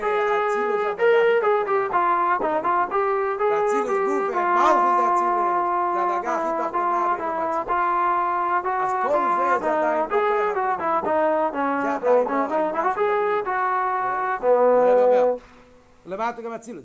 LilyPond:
\new Staff \with { instrumentName = "trombone" } { \time 4/4 \tempo 4 = 125 gis'2 ais'4 gis'8 g'8 | f'4 dis'8 f'8 g'4 gis'4 | g'4 f'2.~ | f'4 e'4 f'4 e'4 |
f'2 fis'4 f'4 | dis'4 gis'4 fis'8 e'8 dis'4 | cis'4 b8 cis'8 dis'8 e'16 fis'16 gis'4 | fis'2 b2 | }